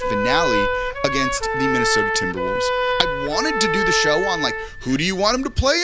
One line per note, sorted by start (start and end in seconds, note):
0.00 0.94 B4
0.94 1.40 C#5
1.40 2.34 A4
2.36 3.29 B4
3.30 4.71 A4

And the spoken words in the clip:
finale against the Minnesota Timberwolves. I wanted to do the show on like, who do you want them to play